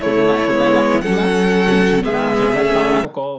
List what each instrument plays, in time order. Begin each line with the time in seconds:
0.00 cello A3, viola A3, violin E4 C#5
0.50 cello G#3, viola B3
1.01 cello F#3, viola C#4, violin A4 F#5
2.03 cello G#3, viola B3, violin G#4 E5
2.53 cello A3, viola C#4